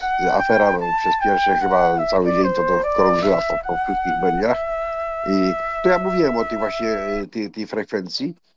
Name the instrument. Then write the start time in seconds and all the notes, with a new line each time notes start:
flute
0.00 F#5
0.38 G5
0.80 A5
1.21 G5
1.59 F#5
1.98 E5
2.24 D5
2.43 C5
2.83 D5
3.21 E5
3.62 F#5
4.44 E5